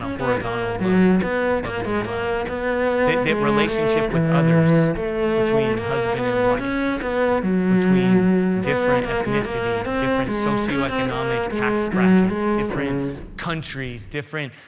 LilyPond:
\new Staff \with { instrumentName = "cello" } { \time 4/4 \tempo 4 = 146 cis'8 b8 ais4 fis4 b4 | ais8 gis8 ais4 b2 | gis4 a4 e2 | a2 ais4 b4 |
cis'4 b4 fis2~ | fis4 b4 ais8 gis8 ais4 | c'4 gis4 cis'8 c'8 ais4 | gis4 fis4 gis4 cis4 | }